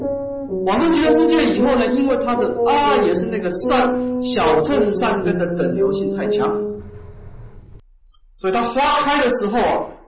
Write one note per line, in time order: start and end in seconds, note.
0.00 0.49 C#4
0.49 1.01 F#3
1.04 1.56 A#3
1.56 2.07 B3
2.07 2.33 C#4
2.35 2.55 B3
2.55 2.82 A#3
2.84 3.10 G#3
3.13 3.62 F#3
3.62 4.40 B3
4.40 4.66 A#3
4.71 4.94 G#3
4.94 5.20 F#3
5.23 5.74 F3
5.74 6.22 G3
6.22 6.74 G#3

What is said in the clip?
往生极乐世界以后呢，因为他的啊也是那个善小乘善根的等流性太强。所以他花开的时候啊，